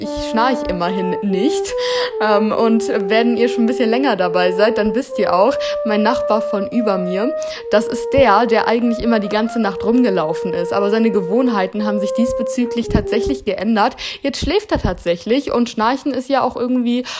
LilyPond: \new Staff \with { instrumentName = "horn" } { \time 4/4 \tempo 4 = 143 d'2 a'4 g'4 | b'4 a'4 g'2~ | g'2 a'2 | c''4 d''2. |
dis''2 ais'2~ | ais'4 dis''8 d''8 dis''8 f''8 ais'4~ | ais'1 | c''2 ais'8 gis'8 g'4 | }